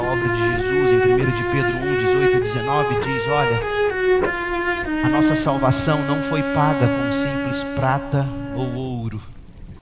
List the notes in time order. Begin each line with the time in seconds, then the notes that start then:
0.00 F4
0.59 F#4
1.21 F4
1.81 F#4
2.41 G#4
3.03 A#4
3.62 G#4
3.90 F#4
4.25 F4
4.85 D#4
5.44 C#4